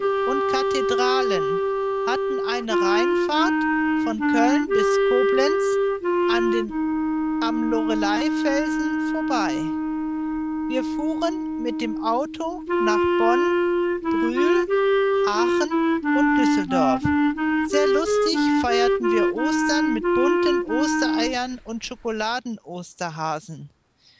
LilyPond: \new Staff \with { instrumentName = "clarinet" } { \time 4/4 \tempo 4 = 90 g'1 | f'4 dis'4~ dis'16 d'8. g'4~ | g'4 f'4 dis'2~ | dis'1~ |
dis'2. f'4~ | f'4 e'8 f'8 g'4 f'8 e'8 | d'4 c'8 d'8 dis'8 g'8 gis'8 d'8 | g'8 f'8 dis'4 f'4 dis'4 | }